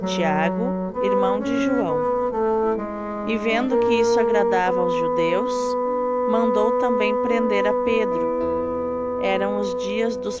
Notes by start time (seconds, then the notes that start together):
0.00 F#3
0.92 B3
1.38 C#4
1.85 B3
2.31 A3
2.76 G#3
3.69 A#3
4.62 B3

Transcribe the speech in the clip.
Tiago, irmão de João. E vendo que isso agradava aos judeus, mandou também prender a Pedro. Eram os dias dos